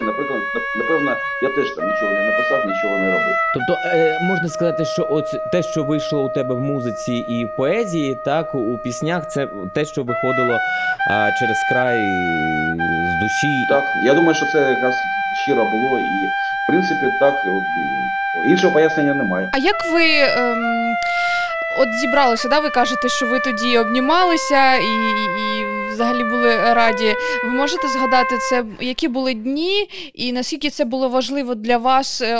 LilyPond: \new Staff \with { instrumentName = "trumpet" } { \time 4/4 \tempo 4 = 67 cis''2 dis''4 e''4 | fis''4 dis''2.~ | dis''2.~ dis''16 e''8 fis''16~ | fis''16 g''4 fis''4 g''4.~ g''16~ |
g''1~ | g''2 e''4 f''4 | e''4 d''2 c''4~ | c''4 d''4 b'4 c''4 | }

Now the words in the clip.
Наприклад, напевно, я теж там нічого не написав, нічого не робив. Тобто е, можна сказати, що от те, що вийшло у тебе в музиці і в поезії, так у піснях, це те, що виходило а, через край з душі. Так, я думаю, що це якраз щиро було, і в принципі так іншого пояснення немає. А як ви. Ем... От зібралися, да, ви кажете, що ви тоді обнімалися і і, взагалі були раді. Ви можете згадати, це які були дні, і наскільки це було важливо для вас е,